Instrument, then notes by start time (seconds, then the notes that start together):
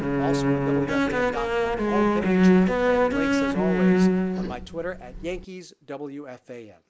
cello
0.00 C#3
0.88 C#4
1.11 B3
1.33 A#3
1.78 G#3
2.24 F#3
2.67 B3
3.11 C#4
3.54 F#3